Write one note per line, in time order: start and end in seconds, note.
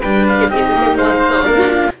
0.00 0.49 G3
0.00 0.49 D4
0.00 0.47 B4
0.00 0.25 G5
0.27 0.50 F5
0.49 0.73 C4
0.49 1.42 D#4
0.49 0.96 G4
0.49 0.97 D#5
0.74 0.96 A#3
0.96 1.44 G#3
0.96 1.44 C5
0.96 1.91 F5
1.42 1.91 A#3
1.42 1.89 D4
1.42 1.67 A#4
1.67 1.91 F4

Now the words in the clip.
que tiene ese one song.